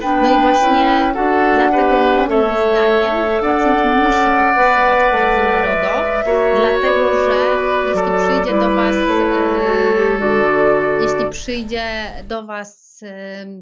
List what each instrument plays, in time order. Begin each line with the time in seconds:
0.00 bassoon B3, clarinet D4, oboe B4, flute G5
0.59 bassoon C#4, clarinet E4
1.13 bassoon D4, clarinet F#4, oboe A4, flute F#5
1.72 clarinet G4, oboe B4
2.27 bassoon A3, clarinet A4, oboe C#5, flute E5
3.40 bassoon D4, oboe D5, flute F#5
4.00 bassoon C#4
4.55 bassoon B3, clarinet B4
5.10 bassoon A3
5.64 bassoon G#3, flute E5
6.24 bassoon A#3, clarinet F#4, oboe C#5
6.82 bassoon B3, flute D5
7.39 oboe B4
7.93 bassoon F#3, oboe A4
8.46 bassoon G3, clarinet E4, oboe B4
9.06 bassoon A3, flute C#5
9.64 clarinet F#4, oboe A4
9.96 clarinet G4
10.18 bassoon D3, clarinet F#4, flute D5